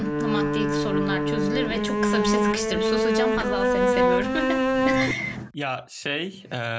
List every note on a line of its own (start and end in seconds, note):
0.00 1.69 D3
1.73 2.55 G#3
2.55 3.40 A3
3.41 4.22 B3
4.22 5.07 C4